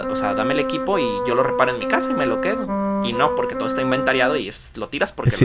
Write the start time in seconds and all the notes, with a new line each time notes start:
0.00 C4
0.89 B3
1.78 C4
2.66 G3
3.10 B3
3.52 C4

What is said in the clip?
O sea, dame el equipo y yo lo reparo en mi casa y me lo quedo. Y no, porque todo está inventariado y es- lo tiras porque Sí.